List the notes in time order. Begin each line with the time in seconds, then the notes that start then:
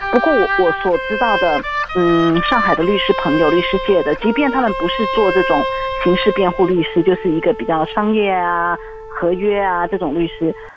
0.00 G4
0.93 C5
1.62 D5
1.88 D#5
2.33 D5
2.79 C5
4.20 A#4
4.65 C5
6.74 A4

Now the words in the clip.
不过我我所知道的，嗯，上海的律师朋友、律师界的，即便他们不是做这种刑事辩护律师，就是一个比较商业啊、合约啊这种律师，